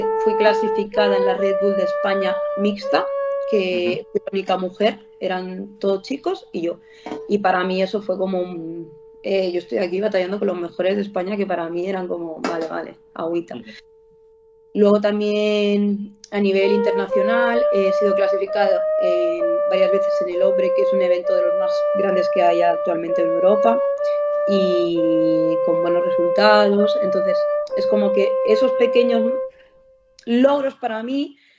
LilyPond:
\new Staff \with { instrumentName = "horn" } { \time 4/4 \tempo 4 = 65 a'4 b'8 d''4. cis''4 | a'1~ | a'1~ | a'1~ |
a'2 ais'8 c''8 d''4 | dis''4 d''4 c''4 d''4~ | d''4 cis''4 d''4 c''4~ | c''4 d''4 c''2 | }